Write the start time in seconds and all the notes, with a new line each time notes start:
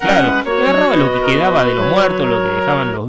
0.00 F#3 C#4 A#4 F#5
0.20 G#3 B4
0.44 A#3 F#4 C#5
0.66 F#3
0.88 B3 D#5
1.12 B4
1.21 A#4
1.31 B2 B4
1.77 F#3 C#5
2.22 A#4